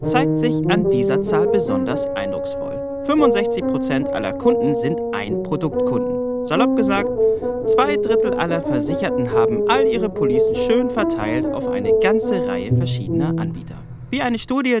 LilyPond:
\new Staff \with { instrumentName = "tuba" } { \time 4/4 \tempo 4 = 142 dis4. f8 g4 gis8 ais8 | c'8 cis'2. ais8~ | ais8 c'4 cis'4 ais4.~ | ais8 fis4 b2 c'8~ |
c'8 b8 a8 b8 a8 gis8 a8 b8 | cis'8 d'8 cis'8 b8 a8 gis8 a8 fis8 | gis8 a8 b4 e'8 dis'8 cis'8 b8 | a4 b4 b,4 e4 | }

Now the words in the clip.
zeigt sich an dieser Zahl besonders eindrucksvoll. 65 Prozent aller Kunden sind Ein-Produktkunden. Salopp gesagt, zwei Drittel aller Versicherten haben all ihre Policen schön verteilt auf eine ganze Reihe verschiedener Anbieter. Wie eine Studie